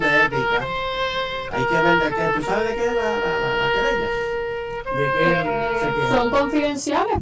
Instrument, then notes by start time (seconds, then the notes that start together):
oboe
0.00 A4
0.31 A#4
0.60 C5
1.52 A#4
2.09 A4
2.41 A#4
4.85 C5
5.44 A#4